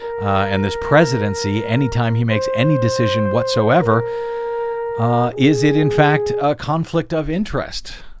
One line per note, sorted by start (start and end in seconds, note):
0.00 2.28 A#4
2.28 3.79 C5
3.79 5.31 A#4
5.32 6.44 G#4